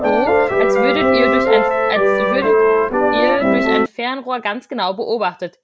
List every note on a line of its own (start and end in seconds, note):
0.00 0.24 B3
0.00 0.49 D4
0.00 0.24 D5
0.00 0.26 G5
0.26 0.50 A3
0.26 0.50 C5
0.26 0.48 F5
0.48 0.99 G3
0.48 1.46 G4
0.48 0.98 B4
0.48 0.72 E5
0.74 0.98 F5
0.98 1.47 C4
0.98 1.94 C5
0.98 1.45 E5
1.45 1.96 A3
1.45 1.94 A4
1.45 1.69 F5
1.70 1.94 E5
1.94 2.42 G3
1.94 2.43 G4
1.94 2.43 B4
1.94 2.41 D5
2.41 2.90 A3
2.41 2.91 E4
2.41 2.90 A4
2.41 2.90 C5
2.90 3.38 B3
2.90 3.40 D4
2.90 3.14 G4
2.90 3.39 D5
3.17 3.37 F4
3.37 3.62 G3
3.37 3.86 C4
3.37 3.62 E4
3.37 3.86 E5
3.62 3.86 A3
3.62 3.86 F#4